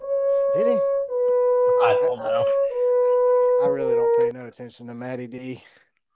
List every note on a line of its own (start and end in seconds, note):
0.00 1.08 C#5
1.08 2.16 B4
2.16 2.70 C#5
2.70 3.77 B4
3.77 4.31 A#4